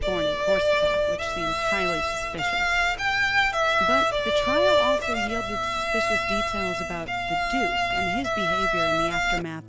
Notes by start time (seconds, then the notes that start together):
0.02 D5
1.18 E5
2.38 F5
2.98 G5
3.52 E5
4.11 D5
5.01 E5
5.14 F5
5.28 E5
7.07 F5
8.24 E5
9.10 F5